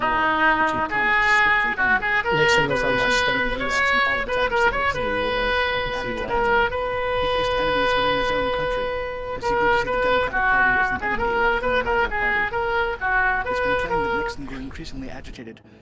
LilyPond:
\new Staff \with { instrumentName = "oboe" } { \time 4/4 \tempo 4 = 134 dis'2 gis'2 | fis'8 gis'8 ais'4 b'2 | cis''4. b'8 ais'8 cis''8 b'4~ | b'2 ais'4 b'4~ |
b'1~ | b'4 ais'4 b'4 fis'4~ | fis'8 gis'8 ais'4 b'8 ais'8 gis'4 | ais'4 fis'4 b'4 ais'4 | }